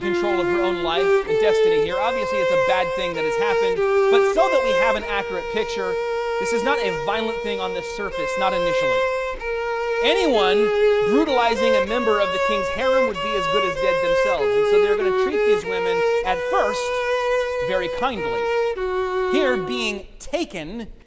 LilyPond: \new Staff \with { instrumentName = "violin" } { \time 4/4 \tempo 4 = 96 f'4. g'8 a'4 c''4~ | c''4 ais'4 g'4 c''4 | ais'1~ | ais'4 c''2 ais'4~ |
ais'8 gis'4. ais'8 c''8 cis''4~ | cis''8 c''8 cis''4 c''4 gis'4 | fis'8 gis'8 ais'4 b'2~ | b'4 ais'4 fis'2 | }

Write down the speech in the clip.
control of her own life and destiny here. Obviously, it's a bad thing that has happened. But so that we have an accurate picture, this is not a violent thing on the surface, not initially. Anyone brutalizing a member of the king's harem would be as good as dead themselves. And so they're going to treat these women at first very kindly. Here, being taken